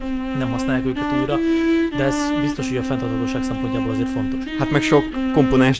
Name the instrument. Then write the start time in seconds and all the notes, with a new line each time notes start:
viola
0.00 C4
0.95 D4
1.30 E4
1.91 D4
2.57 C4
4.46 D#4
5.13 C4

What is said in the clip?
nem használják őket újra, de ez biztos, hogy a fenntarthatóság szempontjából azért fontos. Hát meg sok komponens